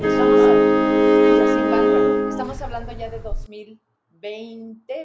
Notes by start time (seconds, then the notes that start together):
0.00 G#3 C4 D#4 G#4